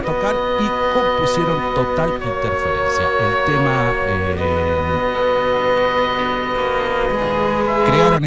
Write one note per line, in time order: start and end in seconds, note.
0.00 2.21 B3
0.00 7.09 F#4
0.00 2.20 B4
0.00 2.19 D#5
2.19 4.37 A#3
2.19 4.36 C#5
2.19 4.37 C#5
4.36 6.55 B3
4.36 8.17 B4
4.36 7.63 D#5
6.55 7.09 A#3
7.10 8.17 G#3
7.10 8.17 G#4
7.66 8.17 E5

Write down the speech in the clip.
tocar y compusieron Total Interferencia. El tema... eh, crearon